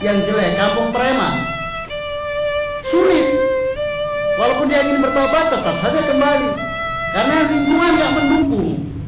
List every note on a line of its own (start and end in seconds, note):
0.00 0.92 D5
0.92 1.86 E5
1.89 2.83 D5
2.83 3.75 C5
3.75 4.69 D5
4.69 5.62 E5
5.62 6.56 D5
6.56 7.49 E5
7.49 8.42 F5